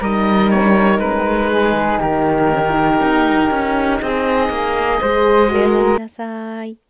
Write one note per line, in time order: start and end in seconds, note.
0.00 0.98 G3
0.00 5.02 D#4
0.00 1.50 A#4
0.00 0.50 D#5
0.50 0.99 C#5
0.98 1.98 G#3
0.98 1.99 B4
1.50 2.00 G#4
2.00 3.01 D#3
2.00 4.00 G4
2.00 4.01 A#4
3.01 3.50 D#4
3.50 4.00 C#4
4.00 4.49 C4
4.00 5.00 G#4
4.00 5.98 D#5
4.49 4.99 A#3
5.01 5.98 G#3
5.01 5.47 G#4
5.01 5.51 C5
5.47 5.97 F#4
5.47 5.98 A#4